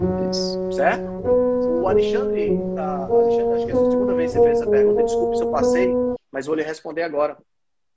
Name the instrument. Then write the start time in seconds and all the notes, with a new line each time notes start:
tuba
0.00 F#3
1.24 B3
1.88 G#3
2.47 F#3
3.08 A#3
3.71 B3
4.34 A#3
4.65 G#3
4.95 A#3
5.58 B3